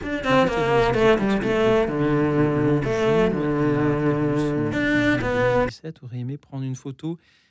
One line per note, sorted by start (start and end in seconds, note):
0.03 0.24 D4
0.24 0.47 C4
0.47 0.94 A#3
0.94 1.18 A3
1.18 1.42 G3
1.42 1.87 A3
1.87 2.82 D3
2.84 3.31 A3
3.31 4.72 D3
4.72 5.19 D4
5.21 5.68 B3